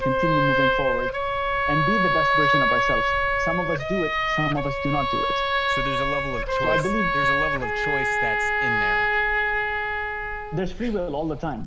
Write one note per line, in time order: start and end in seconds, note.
0.00 1.13 C5
1.13 3.78 C#5
3.78 4.54 D#5
4.56 6.46 C#5
6.47 6.82 C5
6.82 7.58 C#5
7.61 10.64 G#4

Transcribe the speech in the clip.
continue moving forward and be the best version of ourselves. Some of us do it, some of us do not do it. So there's a level of choice. So I believe there's a level of choice that's in there there's free will all the time.